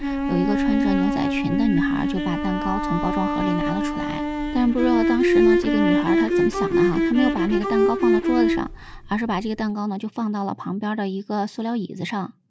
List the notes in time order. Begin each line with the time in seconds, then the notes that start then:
0.00 C#4
2.15 D4
4.77 E4
5.18 F4
5.64 D4
6.06 E4
6.28 F4
6.53 G4
6.71 F4
6.94 E4
7.14 D4
7.37 E4
7.50 F4
7.62 G4
8.00 F4
8.23 E4